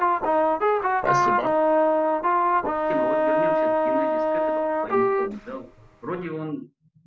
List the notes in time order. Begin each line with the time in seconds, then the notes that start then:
0.00 F4
0.24 D#4
0.60 G#4
0.82 F#4
1.06 F4
1.43 D#4
2.23 F4
2.66 D#4
4.89 G4